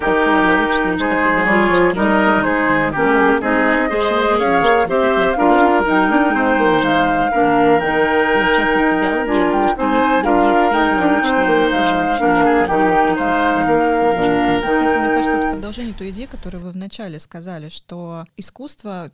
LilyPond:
<<
  \new Staff \with { instrumentName = "flute" } { \time 4/4 \tempo 4 = 123 ais'2 c''4 cis''4 | dis''4 c''4 ais'8 gis'8 dis''4~ | dis''4 f''4 e''4 f''4 | g''2 f''2 |
g''2. gis''8 g''8 | gis''4 f''4 g''2 | f''2 g''4 f''4~ | f''2 g''2 | }
  \new Staff \with { instrumentName = "oboe" } { \time 4/4 g'2 gis'2 | ais'4 gis'4 g'4 gis'4 | c''4 cis''4 c''4 ais'4~ | ais'4 c''2 ais'4~ |
ais'1 | c''4 ais'2 c''4~ | c''4 ais'8 gis'8 g'4 c''4 | ais'1 | }
  \new Staff \with { instrumentName = "clarinet" } { \time 4/4 dis'2. f'4 | dis'2 cis'4 dis'4 | gis'2 g'4 f'4 | dis'2. d'4 |
dis'2. f'4 | dis'4 f'4 dis'2~ | dis'4 d'4 dis'2~ | dis'4 d'4 dis'2 | }
  \new Staff \with { instrumentName = "bassoon" } { \time 4/4 dis2 gis4 g8 f8 | g4 gis4 ais4 c'4 | gis4 cis'8 ais8 c'4 d'4 | dis'8 d'8 c'8 ais8 gis4 ais4 |
dis2 dis'4 d'4 | c'4 d'4 dis'8 d'8 c'8 ais8 | gis4 ais4 dis4 gis4 | ais4 ais,4 dis2 | }
>>